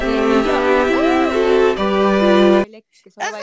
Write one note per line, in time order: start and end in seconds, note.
0.00 0.44 A3
0.00 0.44 C4
0.00 1.31 G4
0.00 1.76 E5
0.44 0.88 B3
0.44 0.87 D4
0.87 1.76 C4
0.87 1.31 E4
1.31 1.75 F#4
1.31 1.76 A4
1.76 2.64 G3
1.76 2.20 G4
1.76 2.64 B4
1.76 2.64 D5
2.20 2.64 F4